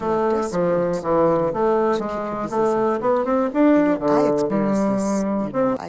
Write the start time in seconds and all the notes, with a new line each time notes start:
0.00 A3
0.51 F3
1.02 E3
1.52 A3
1.98 G#3
2.50 A3
3.00 B3
3.24 C4
3.53 D4
3.99 D3
4.49 G3
5.52 C4